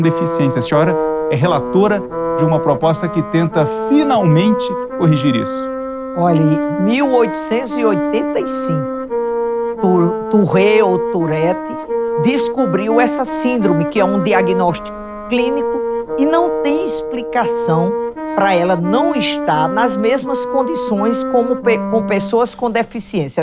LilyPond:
\new Staff \with { instrumentName = "bassoon" } { \time 4/4 \tempo 4 = 86 e4 dis4 b,4 e4 | gis4 a4 b4 c'4~ | c'4 d'4 dis'4 d'4 | c'4 ais4 a4 ais4 |
dis'4 ais4 c'8 d'8 dis'8 d'8 | c'8 ais8 gis4 ais4 dis4~ | dis4 ais4 dis'4 d'4 | c'4 b4 c'4 g4 | }